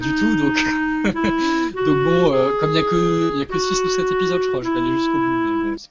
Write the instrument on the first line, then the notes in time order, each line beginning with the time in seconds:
clarinet
0.00 D#4
1.13 E4
1.73 F#4
2.29 G#4
3.49 F#4
4.61 E4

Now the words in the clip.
du tout, donc Donc bon, euh, comme il y a que y a que 6 ou 7 épisodes, je crois, je vais aller jusqu'au bout, mais bon, c'est